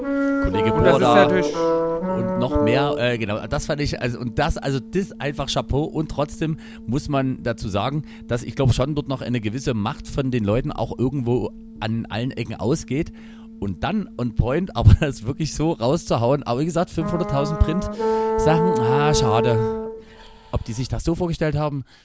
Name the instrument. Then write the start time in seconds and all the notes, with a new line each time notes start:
bassoon
0.00 C#4
0.51 A3
0.99 D3
1.52 E3
2.00 F#3
2.47 D3
2.97 A3
16.99 G#3
17.96 A3